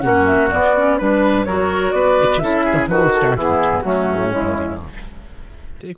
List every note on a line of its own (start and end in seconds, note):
0.00 0.52 A#3
0.00 0.50 C#4
0.00 0.97 F#4
0.00 0.24 F#5
0.25 0.49 E5
0.50 0.74 B3
0.50 1.00 B3
0.50 0.97 D5
0.76 0.98 C#4
0.97 1.46 G3
0.97 1.46 D4
0.97 1.44 B4
0.97 1.45 B4
1.44 1.92 F#3
1.44 2.40 F#4
1.44 1.94 A#4
1.44 1.91 C#5
1.91 2.40 B3
1.91 2.42 B4
1.91 2.38 D5
2.38 2.88 C#4
2.38 2.88 E4
2.38 2.64 A4
2.38 2.86 E5
2.64 2.88 G#4
2.87 3.35 D#3
2.87 3.36 F#4
2.87 3.38 F#4
2.87 3.11 B4
3.13 3.36 A4
3.35 3.82 E3
3.35 3.83 B3
3.35 3.83 E4
3.35 3.81 G#4
3.81 4.29 F#3
3.81 4.30 A3
3.81 4.79 C#4
3.81 4.29 F#4
4.29 4.77 C#3
4.29 4.77 G#3
4.29 4.81 E4